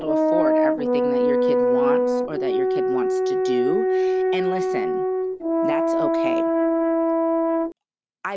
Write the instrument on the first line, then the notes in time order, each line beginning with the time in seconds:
horn
0.00 D#4
0.77 B3
2.32 F#4
5.40 E4